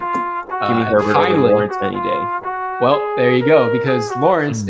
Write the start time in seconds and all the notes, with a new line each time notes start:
0.00 F4
0.50 F#4
0.98 G#4
1.69 F#4
1.94 F4
2.43 F#4
2.91 G#4
3.40 A#4
3.87 G#4
4.09 F#4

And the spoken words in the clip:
Give me uh, herbert finally, over lawrence any day well, there you go. Because Lawrence mm.